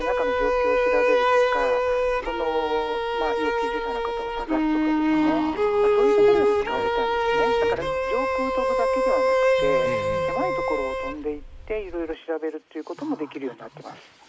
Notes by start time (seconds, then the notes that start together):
0.00 B4
2.24 A#4
4.46 D#4
5.56 G#4
6.65 A#4
7.81 C5